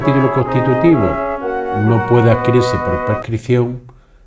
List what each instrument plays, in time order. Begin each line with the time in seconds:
0.00 tuba C#4, trombone E4, saxophone G#4, flute C#5
0.45 tuba C4, trombone D#4, flute D#5
0.90 trombone C#4, tuba C#4, flute E5
1.39 tuba A#3, saxophone F#4, flute F#5
1.84 tuba F#3, trombone F#4, saxophone A#4
2.27 tuba B3, saxophone B4, flute D#5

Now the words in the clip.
título constitutivo no puede adquirirse por prescripción,